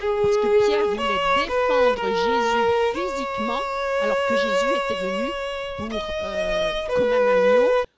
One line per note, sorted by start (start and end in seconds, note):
0.00 0.97 G#4
0.97 1.46 C#5
1.48 1.96 B4
1.96 2.94 A#4
2.94 5.89 C#5
5.91 6.89 D#5
6.89 7.85 B4